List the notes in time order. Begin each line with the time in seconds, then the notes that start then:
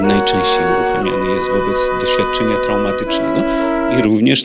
0.00 A#3 F#4 C#5 F#5
1.02 B3 B4 D#5
3.04 C#4 E4 E5
3.58 A#4